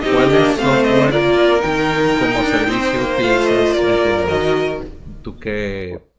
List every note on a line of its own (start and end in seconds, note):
0.00 0.31 C4
0.00 0.30 D#4
0.00 0.57 G4
0.00 0.53 D#5
0.30 0.54 A#3
0.30 0.57 D4
0.54 1.07 A3
0.54 1.10 C4
0.54 1.11 C5
0.54 0.83 F5
0.83 1.09 D#5
1.10 1.63 A#3
1.10 1.59 F4
1.10 2.69 A#4
1.10 1.61 D5
1.59 2.17 D#3
1.59 3.18 D#4
1.59 3.20 G5
2.18 2.41 D#4
2.41 2.68 D4
2.68 2.94 C4
2.68 3.75 C5
2.96 3.22 A#3
3.20 3.74 A3
3.20 4.26 F4
3.20 3.46 F5
3.46 3.72 D#5
3.72 4.27 A#3
3.72 4.82 A#4
3.72 4.25 D5
4.27 4.80 D#3
4.27 4.81 F#4
4.27 4.81 D#5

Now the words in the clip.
¿Cuál es software como servicio utilizas en tu negocio? Tú que